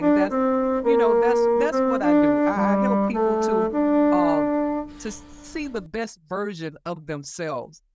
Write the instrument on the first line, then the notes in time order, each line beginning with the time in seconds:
bassoon
0.00 D4
0.29 C4
0.83 A#3
1.71 C4
2.01 D4
2.55 G3
3.13 A3
3.72 D4